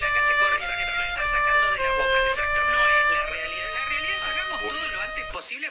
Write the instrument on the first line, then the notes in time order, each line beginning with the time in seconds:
oboe
0.01 D5
0.60 F5
1.18 D5
1.77 C5
2.36 D5
3.25 D#5